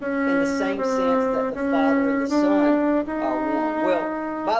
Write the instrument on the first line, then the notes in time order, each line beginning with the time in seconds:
bassoon
0.00 C#4
0.77 C4
1.54 C#4
2.29 D4
3.06 D#4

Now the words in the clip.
in the same sense that the Father and the Son are one? Well, by